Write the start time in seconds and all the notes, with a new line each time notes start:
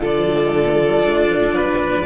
0.00 D3 F4 A4 D5
1.03 D4
1.55 B4